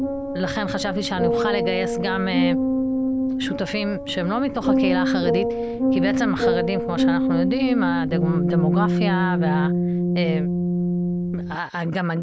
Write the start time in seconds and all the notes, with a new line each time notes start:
0.00 C#4
1.17 A#3
2.32 C4
3.47 C#4
4.64 C4
5.23 A#3
5.79 C4
6.39 A#3
6.95 C4
8.10 F3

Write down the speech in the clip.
לכן חשבתי שאני אוכל לגייס גם uh, שותפים שהם לא מתוך הקהילה החרדית, כי בעצם החרדים, כמו שאנחנו יודעים, הדמוגרפיה וה... Uh, גם,